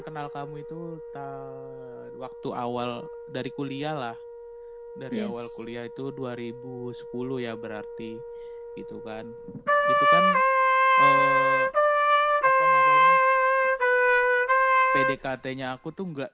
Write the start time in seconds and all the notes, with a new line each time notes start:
0.00 A#4
9.66 D5
10.34 C5
11.74 D5
12.42 C5
13.79 B4
14.47 C5